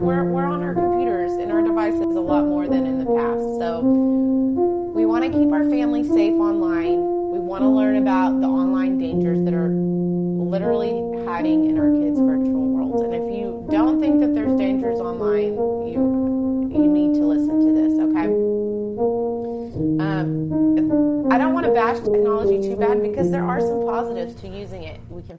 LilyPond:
\new Staff \with { instrumentName = "tuba" } { \time 4/4 \tempo 4 = 79 f4 f'4 e'4 d'8 c'8 | ais4 c'4 f'8 e'8 d'4 | e'4 f'4 c'2 | f2 ais4 dis'8 d'8 |
c'4 ais4 dis'8 d'8 c'8 ais8 | gis8 ais8 c'4 d'4 dis'4 | gis4 ais4 dis4 dis'8 d'8 | c'8 ais8 gis8 g8 gis8 f8 ais4 | }